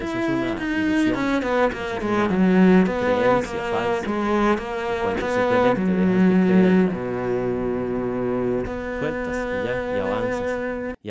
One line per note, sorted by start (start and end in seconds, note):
0.00 0.56 E4
0.57 1.14 D#4
1.14 1.42 C#4
1.42 1.71 B3
1.72 2.01 A#3
2.01 2.29 G#3
2.29 2.86 F#3
2.86 3.44 B3
3.44 4.02 A#3
4.05 4.58 G#3
4.58 5.15 A#3
5.21 5.76 B3
5.76 6.91 F#3
6.92 8.65 B2
8.65 10.95 B3